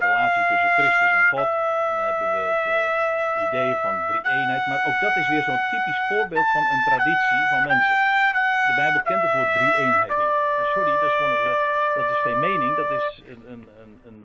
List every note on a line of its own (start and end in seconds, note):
0.00 1.36 F5
1.37 4.24 E5
4.24 6.29 F#5
6.34 6.98 A5
6.98 7.66 F#5
7.68 8.33 G5
8.33 9.02 F#5
9.05 10.07 E5
10.09 13.16 D5